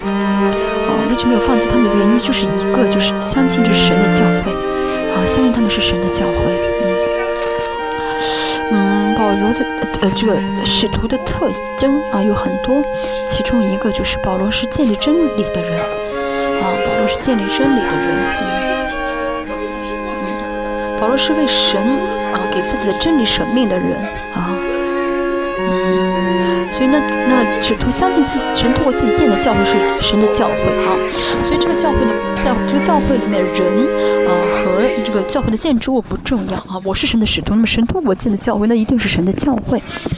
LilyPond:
<<
  \new Staff \with { instrumentName = "violin" } { \time 4/4 \tempo 4 = 54 dis''4 d''4 dis''4 f''4 | dis''4 d''2 g''4~ | g''4 ais''4 gis''2~ | gis''4. dis''4 f''4 g''8~ |
g''4. gis''2~ gis''8~ | gis''2. ais''4 | gis''4 fis''4 f''4 dis''4 | cis''2 c''2 | }
  \new Staff \with { instrumentName = "violin" } { \time 4/4 ais'2. a'4 | g'8 a'8 ais'2.~ | ais'2 c''2~ | c''2~ c''8 cis''8 c''8 ais'8~ |
ais'8 dis''8 cis''8 c''2~ c''8~ | c''2 cis''2 | c''4 ais'4 gis'8 ais'8 c''4 | ais'2 gis'2 | }
  \new Staff \with { instrumentName = "viola" } { \time 4/4 g'4 f'4 g'4 c'8 d'8 | dis'4 f'2 dis'4~ | dis'1~ | dis'4. gis'2 g'8 |
f'8 dis'2.~ dis'8~ | dis'2 f'4 fis'8 f'8 | dis'4 cis'8 dis'8 f'8 g'8 gis'8 fis'8 | f'4 dis'2. | }
  \new Staff \with { instrumentName = "cello" } { \time 4/4 g8 a8 ais8 gis8 g4 f4 | c'4 ais2 dis'4~ | dis'4 g4 gis2~ | gis2~ gis8 cis'8 ais8 dis'8 |
cis'8 c'8 ais8 gis2~ gis8~ | gis2 cis'4 fis4 | gis4 ais8 c'8 cis'4 gis4 | ais8 gis8 g4 gis2 | }
>>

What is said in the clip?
哦，一直没有放弃他们的原因就是一个，就是相信这是神的教会，啊，相信他们是神的教会，嗯，嗯，保罗的呃这个使徒的特征啊有很多，其中一个就是保罗是建立真理的人，啊，保罗是建立真理的人，嗯。保罗是为神啊给自己的真理舍命的人啊，嗯，所以那那使徒相信自己神通过自己建的教会是神的教会啊，所以这个教会呢，在这个教会里面人啊和这个教会的建筑物不重要啊，我是神的使徒，那么神通过建的教会那一定是神的教会